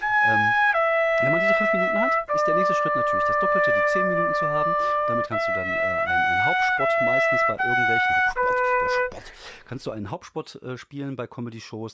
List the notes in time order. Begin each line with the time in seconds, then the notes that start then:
0.00 G#5
0.73 E5
2.28 D5
5.30 E5
6.06 F#5
6.78 E5
7.58 F#5
8.36 B4